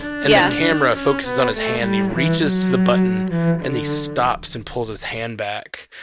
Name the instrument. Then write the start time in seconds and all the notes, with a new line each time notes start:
cello
0.00 D4
0.94 C#4
1.24 B3
1.54 A3
1.80 G3
2.14 E3
2.41 F#3
3.30 E3
3.61 D3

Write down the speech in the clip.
And Yeah. the camera focuses on his hand and he reaches to the button and he stops and pulls his hand back.